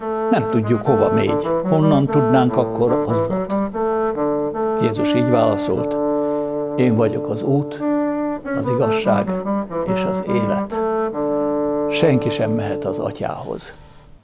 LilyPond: \new Staff \with { instrumentName = "bassoon" } { \time 4/4 \tempo 4 = 146 a4. gis8 a4 d8 e8 | fis8 g8 a4 a,4 d8 e8 | fis8 g8 a4 d4 a4 | d'2 d2~ |
d2. d'4~ | d'8 cis'8 b8 a8 g8 fis8 g8 e8 | fis4 g4 a4 d4~ | d1 | }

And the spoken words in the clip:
nem tudjuk, hova mégy, honnan tudnánk akkor az utat? Jézus így válaszolt, én vagyok az út, az igazság és az élet. Senki sem mehet az atyához,